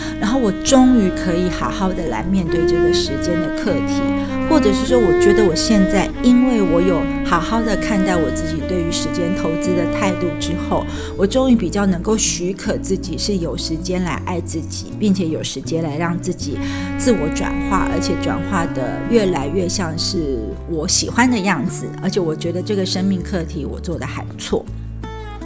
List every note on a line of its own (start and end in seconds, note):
0.00 2.43 D#4
2.47 3.05 F4
3.05 3.67 D#4
3.67 4.28 C#4
4.28 4.88 C4
4.88 5.49 F4
5.49 6.11 D#4
6.15 7.35 C#4
7.35 8.57 D#4
8.60 11.01 D4
11.01 16.52 D#4
16.53 19.59 C#4